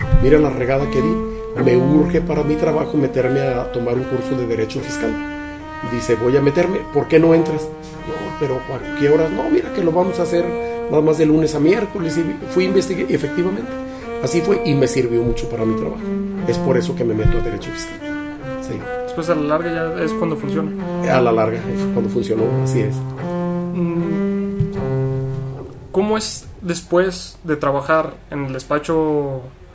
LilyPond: \new Staff \with { instrumentName = "double bass" } { \time 4/4 \tempo 4 = 75 c'4 a4 f4 ais4 | b4 c'4 d'4 dis'4~ | dis'4 dis4 dis'4 d'4 | c'8 ais2 dis'8 d'8 c'8~ |
c'8 d'8 c'8 ais2 a8 | g8 f4 f'8 e'8 d'8 c'8 b8 | c'8 b8 a8 g8 f4 g4 | c4 f4 g4 c4 | }